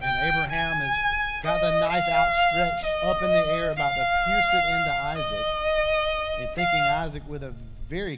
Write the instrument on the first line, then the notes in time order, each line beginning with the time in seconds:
violin
0.00 G5
0.49 G#5
1.44 D#5
1.89 F5
2.83 D#5
3.76 F5
5.15 D#5
6.57 F5